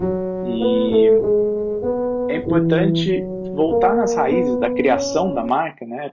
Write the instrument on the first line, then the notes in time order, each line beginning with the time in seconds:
tuba
0.00 F#3
0.60 B3
0.91 A3
1.22 G#3
1.82 B3
2.47 E3
3.06 F#3
3.69 A#3
4.29 B3
4.90 C#4